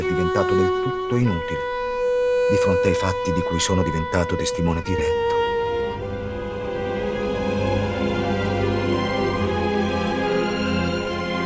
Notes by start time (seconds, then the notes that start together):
0.01 F#4
1.24 B4
4.83 A#4
5.99 B4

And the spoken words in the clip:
è diventato del tutto inutile di fronte ai fatti di cui sono diventato testimone diretto.